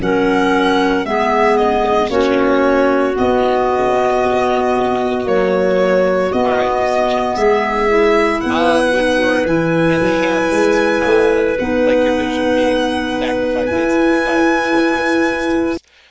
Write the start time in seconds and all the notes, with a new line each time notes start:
0.00 F#3 C#4 A#4 F#5
1.04 G#3 B3 G#4 E5
1.57 D#5
2.09 A#3 C#4 F#4 C#5
3.13 B3 D#5
5.24 F#3 A#3 C#5
6.32 B3 D#5
7.36 G#3 G#4 E5
7.89 E4
8.40 B3 B4 F#5
8.93 D#4
9.45 E3 E4 G#5
10.00 F#3
10.50 G#3
11.05 A3
11.59 B3 D#4 F#5
13.66 E4 G#5